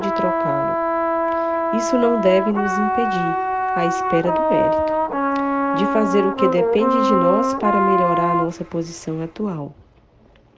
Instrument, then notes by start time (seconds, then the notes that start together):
trombone
0.00 E4
2.55 F#4
4.25 D#4
5.12 C#4
6.36 C4
6.55 A#3
6.77 C4
7.63 F4